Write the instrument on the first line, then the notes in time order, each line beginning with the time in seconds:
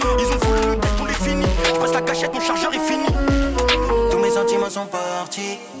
bassoon
0.00 B3
0.39 A3
0.76 G#3
1.19 F#3
1.54 E3
2.34 E4
2.73 D#4
3.13 C#4
3.53 B3
3.87 A#3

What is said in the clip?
Ils ont voulu nous tester, on les finit. Je passe la gâchette, mon chargeur est fini. Tous mes sentiments sont partis.